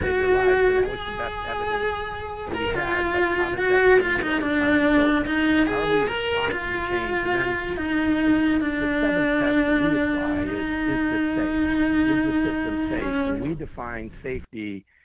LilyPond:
\new Staff \with { instrumentName = "cello" } { \time 4/4 \tempo 4 = 143 fis'2 gis'2~ | gis'2 ais'8 f'4.~ | f'8 fis'4 f'8 dis'8 d'4.~ | d'8 dis'4 gis'4 ais'4 f'8~ |
f'2~ f'8 dis'4.~ | dis'8 d'2.~ d'8~ | d'4 dis'2.~ | dis'2. cis'4 | }